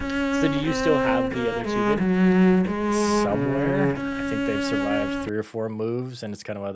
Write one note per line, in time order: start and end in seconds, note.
0.00 0.64 C#4
0.65 1.31 C4
1.33 1.64 A#3
1.64 1.97 G#3
1.99 2.65 F#3
2.67 3.30 G#3
3.30 3.96 C#3
3.96 5.27 C#4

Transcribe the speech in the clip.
so, do you still have the other two then? Somewhere, I think they've survived three or four moves, and it's kind of one of